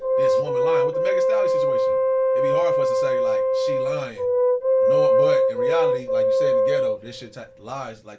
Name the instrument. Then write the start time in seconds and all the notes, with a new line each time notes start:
horn
0.00 C5
0.45 B4
0.92 C5
4.16 B4
4.60 C5
5.54 B4
6.06 C5